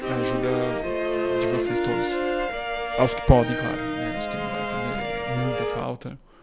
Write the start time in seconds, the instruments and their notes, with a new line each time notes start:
0.00 cello C4, viola D#4, violin G4 D#5
0.44 cello A#3
0.82 cello A3, viola F4, violin C5
1.64 cello D4, violin A#4 F5
2.10 violin C5
2.48 cello A#3, viola A#4, violin D5
3.32 cello D#4, violin D#5 G5
3.74 violin F5
4.15 cello G#3, viola C5
4.98 cello A#3, viola A#4, violin D5
5.41 viola G#4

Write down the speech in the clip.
Ajuda de vocês todos. Aos que podem, claro, né? Os que não vai fazer muita falta